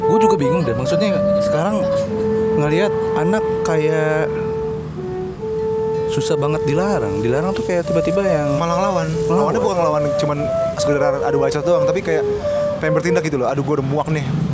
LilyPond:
\new Staff \with { instrumentName = "horn" } { \time 4/4 \tempo 4 = 145 a'4 b'8 cis''8 d''2 | cis''4 a'2.~ | a'1 | fis'4 a'2.~ |
a'2. d''4~ | d''4 cis''4 a'4 b'8 c''8 | d''4 e''4 d''8 c''8 ais'4 | c''4 gis'4 d''4 c''8 ais'8 | }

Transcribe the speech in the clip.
Gue juga bingung deh maksudnya sekarang ngelihat anak kayak susah banget dilarang. Dilarang tuh kayak tiba-tiba yang malah ngelawan lawannya bukan ngelawan cuman sekedar adu bacot doang tapi kayak pengen bertindak gitu loh. Aduh gue udah muak nih.